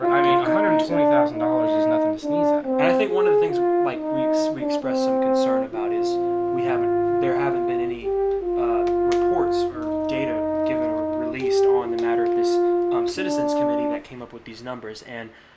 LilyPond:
\new Staff \with { instrumentName = "horn" } { \time 4/4 \tempo 4 = 137 f'4 dis'4 d'4 dis'4~ | dis'4 d'4 c'4 gis'4 | f'4 dis'4. d'8 c'4~ | c'4 f'2.~ |
f'2~ f'16 g'4 f'8.~ | f'2~ f'16 dis'4.~ dis'16~ | dis'2 g'4 f'4~ | f'2 d'2 | }